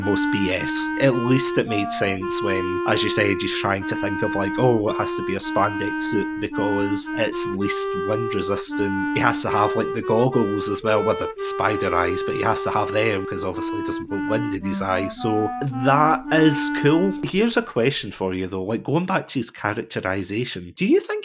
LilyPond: \new Staff \with { instrumentName = "clarinet" } { \time 4/4 \tempo 4 = 111 d'4 dis'4 f'4 ais4 | f'2. dis'4~ | dis'4 f'4 dis'2 | d'4 dis'8 f'8 g'2 |
d'4. g'4 fis'8 g'4 | a'4 g'2.~ | g'4 e'4 d'4 g8 a8 | b4 c'4 d'2 | }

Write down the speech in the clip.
most BS. At least it made sense when, as you said, he's trying to think of like, oh, it has to be a spandex suit because it's least wind resistant. He has to have like the goggles as well with the spider eyes, but he has to have them because obviously he doesn't want wind in his eyes. So that is cool. Here's a question for you though, like going back to his characterization, do you think